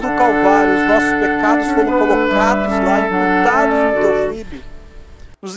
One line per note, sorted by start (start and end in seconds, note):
0.00 1.44 D3
0.00 2.66 D4
0.00 1.85 A4
0.00 2.27 F#5
1.45 1.66 D4
1.66 1.86 C#4
1.86 2.07 B3
1.86 2.68 B4
2.07 2.28 A3
2.27 3.09 G3
2.27 3.09 E5
2.66 3.07 C#4
2.66 4.34 A4
3.08 3.50 F#3
3.08 3.49 D4
3.08 3.52 F#5
3.52 3.93 A3
3.52 3.92 C#4
3.52 3.69 E5
3.69 4.31 D5
3.92 4.34 D3
3.92 4.33 F#4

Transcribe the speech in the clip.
do Calvário os nossos pecados foram colocados lá, imputados no teu filho, Nos